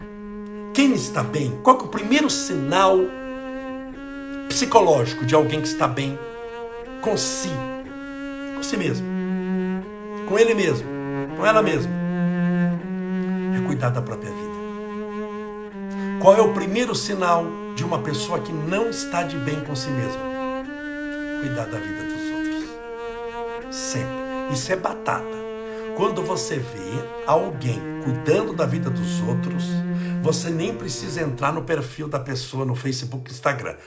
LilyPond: \new Staff \with { instrumentName = "cello" } { \time 4/4 \tempo 4 = 61 gis2 cis'4 c'4 | cis'4 dis'4 ais4 c'4 | cis'4 fis4 gis4 cis8 dis8 | f4 fis4 gis2 |
g4 gis2 cis'4 | c'4 d'4 dis'4 ais4 | c'4 a2 ais4 | dis4 f2 ais,4 | }